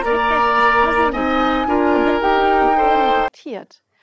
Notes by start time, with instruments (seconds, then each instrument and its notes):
0.00 bassoon A#3, clarinet A#4, oboe D5, flute A#5
1.12 bassoon C4, clarinet D#4, oboe D#5, flute G#5
1.66 bassoon D4, clarinet F4, oboe A#4
2.20 bassoon D#4, clarinet G4, flute G5
2.75 clarinet A4, oboe C5